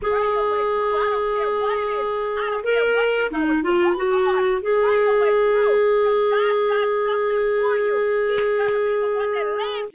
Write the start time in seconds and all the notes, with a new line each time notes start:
0.02 G#4
2.64 A#4
3.30 D#4
3.63 F4
3.96 F#4
4.61 G#4